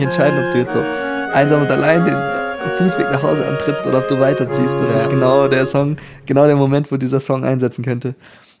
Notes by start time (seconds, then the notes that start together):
0.00 F3 F4 C5 G#5
0.63 A#3 D#4 C#5 F#5
0.97 C#4
1.27 C4 G#4 D#5
1.92 C#4 C#5 F5
2.26 C4
2.57 A#3 F#4 F#5
2.86 G#3 G#4 F5
3.20 F#3 A#4 D#5
3.82 G#3 G#4 C5
4.15 F#4
4.46 C#3 F4 G#4 C#5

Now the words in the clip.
entscheiden, ob du jetzt so einsam und allein den Fußweg nach Hause antrittst oder ob du weiterziehst. Das Ja. ist genau der Song, genau der Moment, wo dieser Song einsetzen könnte.